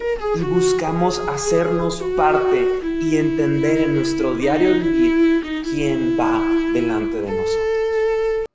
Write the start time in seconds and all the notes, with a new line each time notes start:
0.00 A#4
0.19 G#4
0.41 F#4
0.83 G#4
2.00 F#4
2.82 E4
4.42 D#4
4.82 E4
5.43 D#4
5.64 E4
7.27 A4